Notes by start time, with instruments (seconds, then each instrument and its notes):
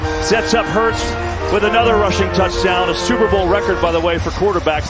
0.00 bassoon D#3, clarinet D#4, oboe A#4, flute G5
0.89 bassoon A#2, flute F5
1.18 clarinet F4
1.36 bassoon D#3, clarinet G4, flute D#5
1.59 bassoon A3, clarinet F4, oboe C5, flute F5
1.80 bassoon G3, oboe A#4
2.04 bassoon A3, oboe C5, flute D#5
2.27 bassoon F3, oboe A4
2.50 bassoon A#3, oboe A#4, flute C#5
2.95 bassoon F3, oboe A4, flute C5
3.43 bassoon A#3, oboe A#4, flute C#5